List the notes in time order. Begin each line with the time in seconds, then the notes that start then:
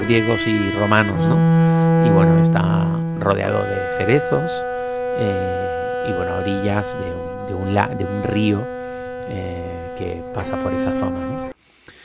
0.00 E4
1.13 E3
3.48 B3
10.41 C4